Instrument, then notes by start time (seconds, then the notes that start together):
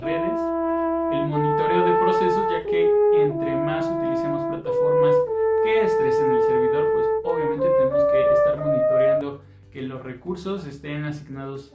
horn
0.01 E4
1.32 A4
2.65 G#4
3.29 E4
4.65 B4
5.27 A4
7.24 A#4
7.58 C5
7.90 D5
8.57 D#5